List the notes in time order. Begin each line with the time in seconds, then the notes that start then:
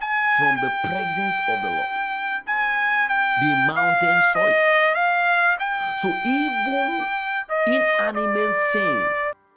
0.00 G#5
0.56 G5
2.46 G#5
3.08 G5
3.75 F5
4.34 D#5
4.94 F5
5.59 G5
7.48 D#5
8.14 D5